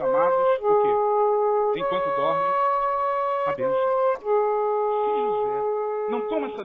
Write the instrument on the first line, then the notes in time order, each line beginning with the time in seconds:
saxophone
0.00 C5
0.58 G#4
1.77 C#5
3.57 C5
4.21 G#4